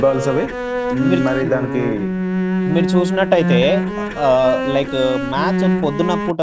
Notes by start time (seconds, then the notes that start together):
0.00 A#3
0.49 B3
0.97 C#4
1.48 C#3
1.97 F#3
3.37 F3
3.64 F#3
3.87 G#3
4.12 A#3
4.34 C4
4.86 C#4
5.35 F#3
5.83 G#3